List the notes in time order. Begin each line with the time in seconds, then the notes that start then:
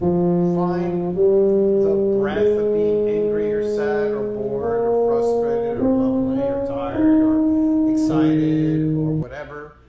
0.01 F3
1.15 G3
2.33 G#3
4.61 A#3
5.80 C4
6.35 C#4
6.94 D#4
8.08 D#3